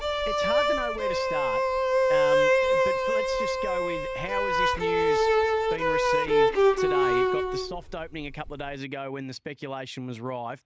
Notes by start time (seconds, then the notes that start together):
0.00 D5
0.98 C5
4.28 B4
4.79 A4
5.78 B4
6.28 A4
6.55 G4
6.77 F#4